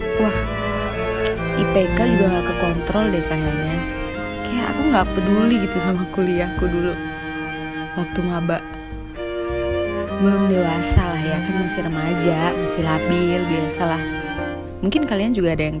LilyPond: <<
  \new Staff \with { instrumentName = "violin" } { \time 4/4 \tempo 4 = 131 e''2. g''4 | a''4 gis''4 g''2~ | g''4 f''2 dis''4 | f''4 g''2.~ |
g''1 | d''2 dis''4 f''4 | g''2 f''4 dis''4 | f''2 g''2 | }
  \new Staff \with { instrumentName = "violin" } { \time 4/4 cis''4 d''4 cis''4 c''4~ | c''4 d''4 ais'2 | c''2 ais'2~ | ais'1~ |
ais'1~ | ais'1~ | ais'2~ ais'8 gis'8 g'4 | c''4 ais'2. | }
  \new Staff \with { instrumentName = "viola" } { \time 4/4 a'4 b'4 a'4 g'4 | f'2 dis'2~ | dis'2 d'4 dis'4~ | dis'8 d'8 dis'2.~ |
dis'1 | f'2 g'4 d'4 | dis'2 d'4 dis'4~ | dis'4 d'4 dis'4 d'4 | }
  \new Staff \with { instrumentName = "cello" } { \time 4/4 a4 gis4 a4 e4 | f4 ais4 dis4 dis'8 d'8 | c'8 ais8 gis2 g4 | ais4 dis2.~ |
dis1 | ais4. gis8 g4 ais4 | dis8 f8 g8 gis8 ais4 c'8 ais8 | gis4 ais4 dis2 | }
>>